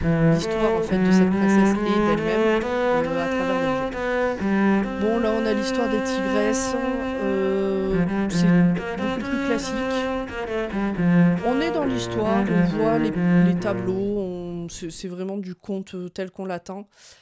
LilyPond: \new Staff \with { instrumentName = "cello" } { \time 4/4 \tempo 4 = 137 e4 a4 fis4 g4 | gis4 a4 b4 c'4~ | c'4 b4 g4 c'4~ | c'1~ |
c'2 f8 g8 f4 | ais8 c'8 cis'4 c'4. ais8 | a8 g8 f4 ais4 ais,4 | g8 f8 dis4 f4 ais,4 | }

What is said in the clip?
l'histoire en fait de cette princesse et d'elle-même à travers l'objet. Bon, là, on a l'histoire des tigresses. Euh, c'est beaucoup plus classique. On est dans l'histoire, on voit les, tableaux, c'est vraiment du conte tel qu'on l'attend.